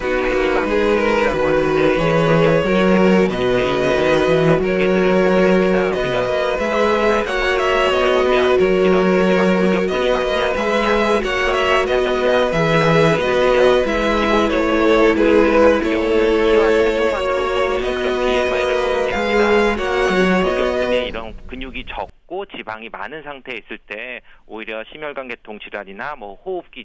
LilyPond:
<<
  \new Staff \with { instrumentName = "violin" } { \time 4/4 \tempo 4 = 91 b'2. cis''4~ | cis''4 dis''2 cis''4~ | cis''4 dis''4 e''4 fis''8 e''8 | dis''4 cis''2 dis''4 |
e''4 fis''8 e''8 dis''4 e''4 | dis''4 e''4 cis''4 b'4 | cis''2. dis''4~ | dis''4 f''4 fis''4 dis''4 | }
  \new Staff \with { instrumentName = "violin" } { \time 4/4 fis'4 gis'8 ais'8 b'2 | ais'4 b'2 ais'4~ | ais'4 b'2 cis''4~ | cis''8 b'8 ais'2 b'4~ |
b'4 cis''4 b'2~ | b'2~ b'8 a'8 gis'8 b'8 | a'2 cis''4 b'4~ | b'2 cis''4. b'8 | }
  \new Staff \with { instrumentName = "viola" } { \time 4/4 dis'2 fis'4 gis'4 | fis'1~ | fis'2 gis'4 fis'4~ | fis'1 |
gis'4 fis'2 gis'4 | fis'4 e'2.~ | e'2 fis'2~ | fis'4 gis'4 fis'2 | }
  \new Staff \with { instrumentName = "cello" } { \time 4/4 b8 ais8 gis4 dis4 e4 | fis4 b,8 cis8 dis8 e8 fis4~ | fis4 b8 ais8 gis4 ais4 | b4 fis2 b8 ais8 |
gis4 ais4 b4 e4 | b4 gis4 a4 gis4 | a2 ais4 b4 | ais4 gis4 ais8 fis8 b4 | }
>>